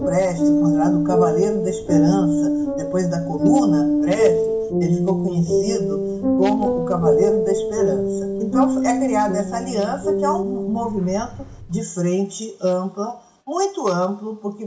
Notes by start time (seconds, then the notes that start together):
0.00 C#4
0.37 D4
1.10 A3
1.88 D4
2.64 C#4
3.38 D4
4.15 A3
4.70 F3
5.48 G3
6.22 C4
6.62 B3
7.01 A3
7.76 G3
8.52 C4
9.27 F#3
10.03 G3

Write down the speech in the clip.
Prestes, considerado o Cavaleiro da Esperança. Depois da coluna Prestes, ele ficou conhecido como o Cavaleiro da Esperança. Então é criada essa aliança, que é um movimento de frente ampla, muito amplo, porque